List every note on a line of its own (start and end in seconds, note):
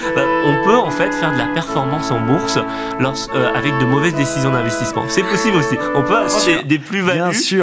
0.00 1.64 E3
0.00 0.81 E4
0.00 0.84 A4
0.00 0.41 B4
0.42 0.82 A4
0.82 1.61 D4
0.82 1.65 G#4
0.82 1.65 B4
1.61 3.29 A2
1.61 3.26 C#4
1.61 3.27 E4
1.67 3.26 A4
3.26 4.10 A3
3.26 5.76 E4
3.26 4.09 A4
3.26 4.09 C#5
4.10 4.93 G#3
4.10 4.93 B4
4.10 4.92 E5
4.92 5.76 A3
4.92 6.16 A4
4.92 5.74 C#5
5.74 6.57 B3
5.74 6.57 D4
5.74 6.57 D5
6.18 6.57 G#4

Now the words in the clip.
Bah, on peut en fait faire de la performance en bourse avec de mauvaises décisions d'investissement. C'est possible aussi. On peut avoir des, plus-values